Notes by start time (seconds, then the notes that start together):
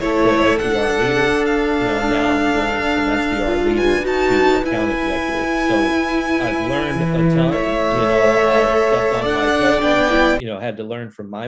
0.00 A3 E4 A4 C#5
0.58 D4 F#5
1.45 F5
3.46 F4
3.76 B4 G#5
4.02 D#4 F#4 A5
4.63 E4 G#5
6.95 E3
7.51 A3 C#5 E5
8.11 A4
9.21 D4 D5 F#5
9.80 B3 D4 G5
10.09 E4